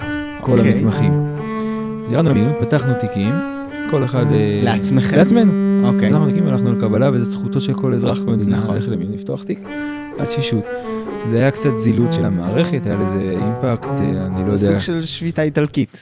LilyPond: \new Staff \with { instrumentName = "double bass" } { \time 4/4 \tempo 4 = 130 d'4 g4 d4 a4~ | a4 ais4 b4 cis'4 | d'4 d4 g2~ | g1~ |
g1~ | g4 d'4 ais4 b8 a8 | gis4 a4 e4 f4 | fis4 b,4 cis4 fis,4 | }